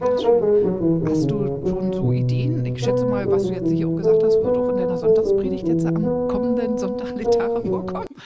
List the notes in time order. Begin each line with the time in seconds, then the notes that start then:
0.01 B3
0.23 A#3
0.40 G#3
0.63 F#3
0.79 E3
1.02 D#3
1.21 C#3
1.64 F#3
2.01 B2
2.82 B3
3.25 G3
3.43 F#3
3.61 E3
4.02 A3
4.44 B3
5.02 A3
5.24 G3
5.43 F#3
5.62 E3
6.02 B3
7.24 A#3
7.64 F#3